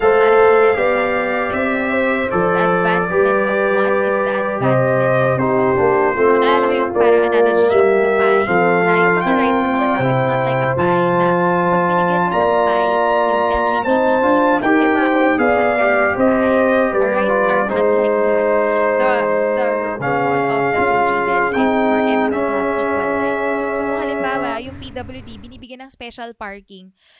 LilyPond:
<<
  \new Staff \with { instrumentName = "trumpet" } { \time 4/4 \tempo 4 = 78 f''2 e''4 d''4~ | d''2 dis''4 c''4~ | c''4 d''4 e''4 f''4 | g''2 a''2 |
ais''2 a''4 g''4 | f''4 dis''4 d''4 c''4~ | c''2 f''2 | g''4 e''2. | }
  \new Staff \with { instrumentName = "horn" } { \time 4/4 c''4 d''4. c''4. | b'2 c''4 g'4 | f'2 g'4 a'4 | ais'8 c''16 d''16 c''2. |
d''2 c''4 ais'8 c''8 | d''4 c''4 b'4 c''4~ | c''2 gis'2~ | gis'1 | }
  \new Staff \with { instrumentName = "trombone" } { \time 4/4 a'4 g'2 a'4 | g'2. dis'8 d'8 | c'4 ais2 c'8 f'8~ | f'4 e'4 f'2~ |
f'2 dis'8 f'8 g'4 | gis'8 g'2 f'8 dis'4~ | dis'2 cis'4 f'4 | dis'4 cis'2. | }
  \new Staff \with { instrumentName = "tuba" } { \time 4/4 a4 b4 c'4 f4 | g2 c4 c'8 ais8 | a4 ais4 g4 f4 | c'4 c4 f2 |
ais2 c'8 d'8 dis'4 | b4 c'4 g4 gis4~ | gis2 cis4 cis'4 | c'4 cis'2. | }
>>